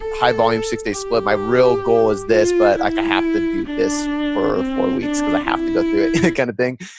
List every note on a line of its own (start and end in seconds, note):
0.00 0.88 A4
0.92 2.28 G4
2.28 2.74 F4
2.74 3.65 E4
3.66 4.53 D4
4.53 4.99 C4
5.02 5.44 D4
5.44 6.35 E4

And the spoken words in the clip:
high volume six day split. My real goal is this, but like I have to do this for four weeks because I have to go through it kind of thing.